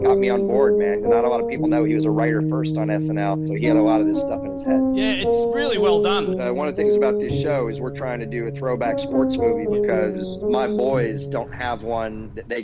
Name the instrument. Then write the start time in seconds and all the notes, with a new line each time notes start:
tuba
0.00 G3
0.50 G#3
1.04 A#3
1.55 D#3
3.63 D#4
4.13 C#4
4.65 C4
5.23 A#3
5.74 G#3
6.24 F#3
6.76 G#3
7.29 C#3
8.84 C#4
9.12 C4
9.38 A#3
9.64 G#3
9.89 F#3
10.41 G#3
10.92 C#3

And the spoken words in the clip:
Got me on board, man. And not a lot of people know he was a writer first on SNL, so he had a lot of this stuff in his head Yeah, it's really well done. uh, one of the things about this show is we're trying to do a throwback sports movie because my boys don't have one that they